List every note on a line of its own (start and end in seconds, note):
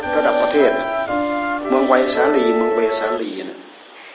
0.00 0.54 B3
0.00 0.53 D4
0.00 0.57 D5
0.00 1.07 G5
0.54 1.07 C#4
0.54 1.08 E4
0.54 1.07 E5
1.07 2.12 D4
1.07 1.61 F4
1.07 2.65 D5
1.07 1.59 F5
1.63 2.14 G4
1.63 3.18 E5
2.12 3.18 A3
2.12 3.18 A4
2.68 3.18 C#5